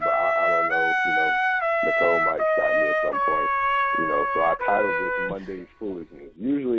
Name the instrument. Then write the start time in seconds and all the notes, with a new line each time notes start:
trumpet
0.00 E5
0.70 F#5
1.61 E5
2.38 D#5
3.11 C#5
4.59 B4